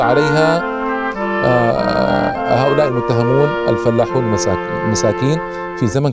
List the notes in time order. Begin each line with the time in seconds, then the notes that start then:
0.00 A#3 D4 F4 A#4
0.57 A3 C4 C5
0.86 G4
1.13 G3 F4 A4 D5
1.48 F3
1.72 G3 D#4 A#4 D#5
2.03 D4 G5
2.33 A3 C4 C5 F5
2.61 F4 D#5
2.90 A#3 A#4 D5
3.50 A#2
4.05 F3 A4 C5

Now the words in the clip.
عليها آه، هؤلاء المتهمون الفلاحون المساكين في زمن